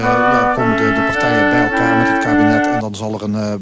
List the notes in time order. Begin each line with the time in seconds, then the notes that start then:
0.00 B3 F#4 D5
0.54 A3 C#4 A4 E5
1.11 D4 F#5
1.67 C#4 E4 G5
2.25 D4 F#5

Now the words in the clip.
ja, komen de, de partijen bij elkaar met het kabinet en dan zal er een